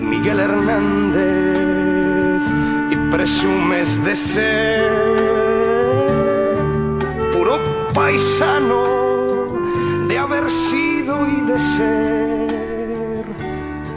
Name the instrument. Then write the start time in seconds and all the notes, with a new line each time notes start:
clarinet
0.00 D4
4.75 G4
7.14 A4
7.94 G4
9.50 F4
10.26 E4
11.07 D4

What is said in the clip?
Miguel Hernández y presumes de ser puro paisano, de haber sido y de ser